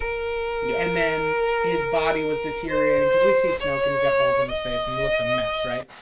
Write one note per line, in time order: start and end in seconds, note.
0.00 2.66 A#4
2.69 3.58 C5
3.60 4.48 C#5
4.48 5.82 D#5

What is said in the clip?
Yeah. and then his body was deteriorating because we see Snoke and he's got holes in his face and he looks a mess, right?